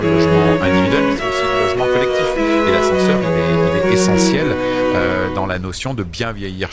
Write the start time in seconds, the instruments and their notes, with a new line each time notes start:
0.00 cello E3, viola E4, violin G#4 C#5
0.31 viola D#4
0.59 cello F#3, viola C#4, violin A#4
0.85 cello G#3, violin B4
1.18 cello A#3, viola F#4, violin C#5 E5
1.77 cello B3, violin B4 D#5
2.06 cello A#3
2.35 cello G#3, viola E4, violin E5
2.64 viola F#4
2.91 cello F#3, violin D#5
3.21 cello E3, viola G#4, violin C#5
3.79 cello F#3, viola F#4, violin A#4
4.13 viola E4
4.36 cello B2, viola D#4, violin F#4 B4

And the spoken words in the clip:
le logement individuel, mais c'est aussi le logement collectif. Et l'ascenseur, il est, essentiel dans la notion de bien vieillir